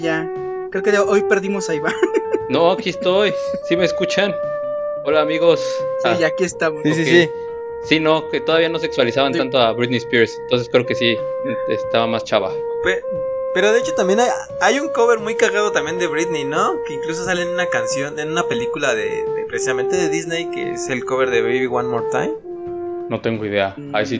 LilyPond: \new Staff \with { instrumentName = "horn" } { \time 4/4 \tempo 4 = 83 fis'4 g'4 a'2 | cis''4 d''2 c''4~ | c''4 ais'2.~ | ais'2. c''4~ |
c''4 ais'4 c''2 | cis''4 ais'2. | c''4 ais'4 a'4 g'4 | f'4 g'4 a'4 f'4 | }